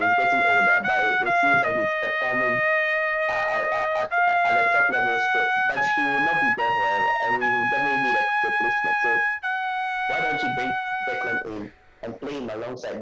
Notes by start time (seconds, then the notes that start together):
0.00 F5
0.83 F#5
1.25 F5
1.63 D#5
4.10 F5
4.91 F#5
5.75 G#5
6.58 A#5
7.40 G#5
9.42 F#5